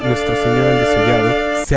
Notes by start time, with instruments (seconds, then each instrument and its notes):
0.00 cello D4, viola A4, violin D5 F5